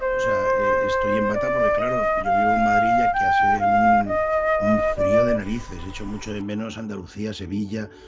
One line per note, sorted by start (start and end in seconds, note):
0.00 1.34 C5
1.34 1.78 D5
1.78 2.23 D#5
2.23 3.13 F5
3.13 3.58 G5
3.58 4.04 F5
4.06 4.96 D#5
4.96 5.41 D5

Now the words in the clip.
O sea, eh, estoy en bata porque, claro, yo vivo en Madrid ya que hace un, un frío de narices. He hecho mucho de menos Andalucía, Sevilla,